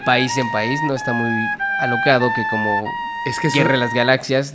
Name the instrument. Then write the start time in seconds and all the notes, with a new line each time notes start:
trumpet
0.00 G#5
0.28 A#5
0.94 G#5
1.58 G5
2.19 A5
2.84 A#5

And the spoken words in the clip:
país en país, no está muy alocado que como Es que eso- Guerra de las Galaxias,